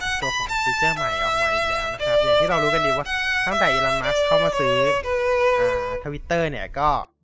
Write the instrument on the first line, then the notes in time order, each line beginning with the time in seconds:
violin
0.00 F#5
0.21 B5
0.49 A5
0.96 E5
1.99 D5
2.50 E5
3.05 F#5
3.51 E5
4.03 D5
4.52 C#5
5.03 B4